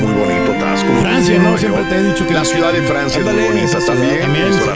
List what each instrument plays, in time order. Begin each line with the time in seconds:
0.00 cello A3, viola C4, violin C5 F5
0.52 cello G3, viola D4, violin A#4
0.82 viola E4
1.04 cello F3, viola F4, violin C5 A5
1.58 cello C4, viola E4, violin G5
3.15 cello F4, viola F4, violin A5
4.17 cello E4, viola G4, violin G5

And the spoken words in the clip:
muy bonito Tasco. muy Francia, bonito ¿no? Siempre York. te he dicho que la la- ciudad de Francia Ándale, es muy bonita también. También, tienes toda